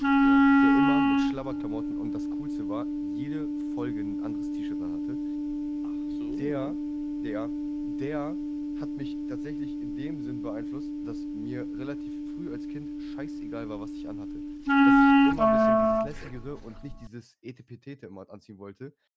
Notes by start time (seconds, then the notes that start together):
0.00 C#4
1.38 D4
14.65 C#4
15.37 A3